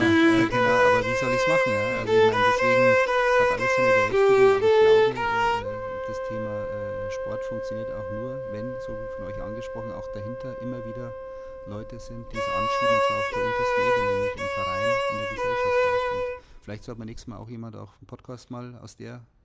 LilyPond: \new Staff \with { instrumentName = "violin" } { \time 4/4 \tempo 4 = 117 e'4 b'4 c''2 | a'8 b'8 c''4 b'4 c''4 | g'4 a'4 ais'4 c''4~ | c''1~ |
c''1~ | c''1 | cis''2 b'2 | cis''2 b'2 | }